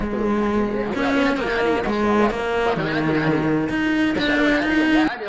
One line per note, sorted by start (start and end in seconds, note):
0.00 0.92 G#3
0.95 1.37 C#4
1.37 1.83 A#3
1.86 2.30 G#3
2.30 2.76 A#3
2.76 3.69 D#3
3.69 4.15 D#4
4.17 4.62 D4
4.62 5.08 D#4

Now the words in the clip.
يقولون هم ينادون عليا أصلا الرافضه، الرافضه ينادون عليا. يسألون عليا يا علي